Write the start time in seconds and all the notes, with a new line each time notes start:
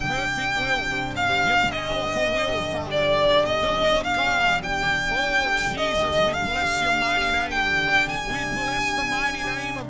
0.00 G5
1.16 F5
1.71 D#5
2.90 D5
3.45 D#5
4.03 F5
4.63 G5
5.77 D#5
6.33 F5
7.50 G5
8.08 G#5